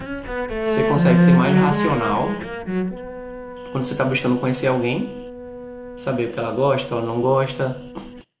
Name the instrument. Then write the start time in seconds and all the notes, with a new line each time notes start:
cello
0.00 C#4
0.26 B3
0.49 A3
0.96 F3
1.44 F#3
1.68 G#3
1.91 A#3
2.16 G#3
2.42 A#3
2.66 F#3
2.90 B3